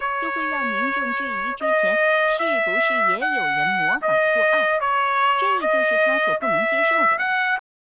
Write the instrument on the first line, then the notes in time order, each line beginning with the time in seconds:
trumpet
0.00 C#5
1.60 D#5
2.38 E5
3.20 F#5
4.01 D#5
4.80 C#5
5.60 D#5
6.41 E5
7.18 F#5